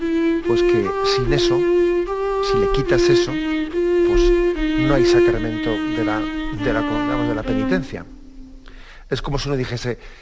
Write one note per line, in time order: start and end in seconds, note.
0.00 0.41 E4
0.44 0.83 F4
0.83 1.24 G4
1.26 2.06 F4
2.06 2.85 G4
2.85 3.26 F4
3.27 3.68 D#4
3.73 4.55 F4
4.55 4.95 D#4
4.95 5.34 F4
5.34 6.57 D#4
6.58 7.40 D4
7.43 7.85 C4